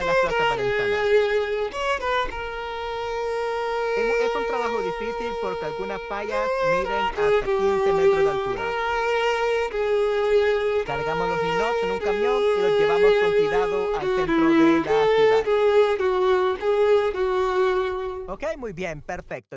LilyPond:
\new Staff \with { instrumentName = "violin" } { \time 4/4 \tempo 4 = 105 c''8 ais'8 gis'2 cis''8 b'8 | ais'1~ | ais'2. c''4 | ais'8 gis'8 g'2 ais'4~ |
ais'4 gis'2 ais'4~ | ais'4 gis'2.~ | gis'8 fis'8 e'4 a'4 gis'4 | fis'4 gis'4 fis'2 | }